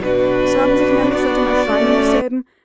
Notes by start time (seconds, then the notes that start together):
0.00 B2 D4 F#4 B4
1.11 B3 D5
1.67 A3 C#4